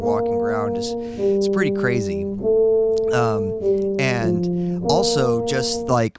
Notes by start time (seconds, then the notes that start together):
0.00 A#3
1.17 G3
2.42 A3
3.61 G3
4.21 F3
4.83 A#3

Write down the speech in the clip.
walking around is it's pretty crazy. Um, and also just like